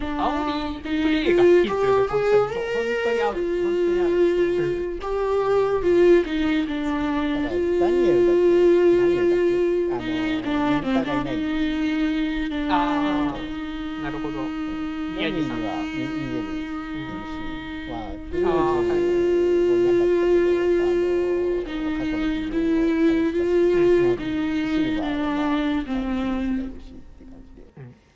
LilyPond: \new Staff \with { instrumentName = "viola" } { \time 4/4 \tempo 4 = 72 d'4 dis'8 f'8 g'8 gis'8 ais'4 | f'2 g'4 f'8 dis'8 | d'4 f'2. | dis'8 d'8 c'16 d'16 dis'4. d'4 |
dis'1~ | dis'2 f'2~ | f'2 dis'4 e'4 | f'4 dis'4 d'4 c'4 | }